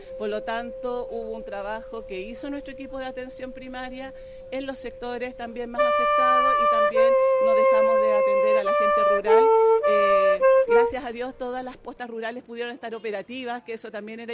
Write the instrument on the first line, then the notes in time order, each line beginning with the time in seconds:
saxophone
0.00 C5
5.76 D5
6.93 C5
8.63 D5
9.25 A4
9.80 D5
10.38 C5
10.65 A#4